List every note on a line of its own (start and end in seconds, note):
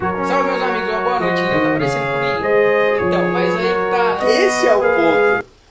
0.00 1.18 F#3
0.00 0.13 F#4
0.00 1.20 A#4
0.00 1.20 C#5
0.16 0.61 C#4
0.64 1.80 F#4
1.18 1.48 F3
1.18 1.78 C5
1.18 1.79 D#5
1.51 1.79 D#3
1.78 2.39 C#3
1.78 3.60 G#4
1.78 2.38 C#5
1.78 2.39 F5
2.40 3.00 G#3
2.40 3.00 C5
2.40 2.98 D#5
2.98 3.58 F3
2.98 4.18 C#5
2.98 3.29 C#5
3.31 3.58 B4
3.58 4.19 F#3
3.58 4.80 F#4
3.58 4.18 A#4
4.19 4.81 B3
4.19 5.40 B4
4.19 4.79 D#5
4.80 5.10 A#3
4.80 5.40 G#4
4.80 5.41 F5
5.10 5.40 G#3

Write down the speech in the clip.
Salve, meus amigos, uma boa noite. Lineu tá parecendo Curirim. Então, mas aí que tá, né? Esse é o ponto.